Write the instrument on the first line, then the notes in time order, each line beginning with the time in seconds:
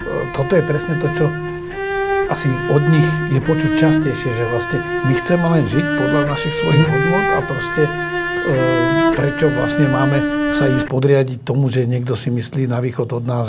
cello
0.00 F4
1.72 G4
2.26 F4
3.44 D#4
4.01 F4
5.71 D4
6.30 A#4
6.87 G4
7.40 F4
8.56 E4
9.16 D4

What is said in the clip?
toto je presne to, čo asi od nich je počuť častejšie, že vlastne my chceme len žiť podľa našich svojich hodnot a proste prečo vlastne máme sa ísť podriadiť tomu, že niekto si myslí na východ od nás,